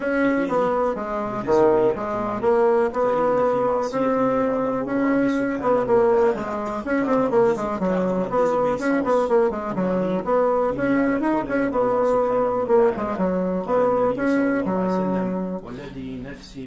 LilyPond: \new Staff \with { instrumentName = "bassoon" } { \time 4/4 \tempo 4 = 123 cis'4 b4 gis4 dis4 | gis4 ais4 b2 | c'2 cis'4. b8 | ais4 gis4 cis'8 c'8 ais8 gis8 |
fis4 b4 cis'8 b8 ais8 gis8 | fis4 b4 cis'4 dis'8 cis'8 | b2 ais8 gis8 fis4 | b4 cis'4 fis2 | }